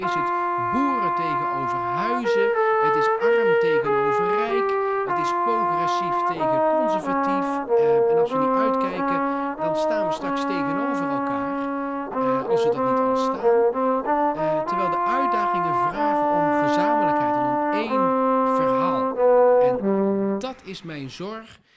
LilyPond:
\new Staff \with { instrumentName = "trombone" } { \time 4/4 \tempo 4 = 94 f'2.~ f'8 ais'8 | a'4 ais'4 gis'4 g'4 | f'2 dis'4 cis'4 | ais4 c'4 cis'4 dis'4 |
cis'2. c'8 ais8 | c'4 ais8 c'8 d'8 dis'8 f'4~ | f'4 d'2. | c'2 b4 g4 | }